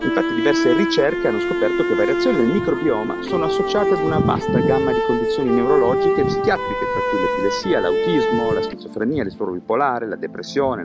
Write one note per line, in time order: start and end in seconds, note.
0.00 1.08 E4
1.08 3.26 F4
3.27 4.36 G4
4.40 5.46 A4
5.46 6.55 G4
6.55 7.62 B4
7.62 8.71 A4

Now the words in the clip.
Infatti diverse ricerche hanno scoperto che variazioni del microbioma sono associate ad una vasta gamma di condizioni neurologiche e psichiatriche, tra cui l'epilessia, l'autismo, la schizofrenia, il bipolare, la depressione,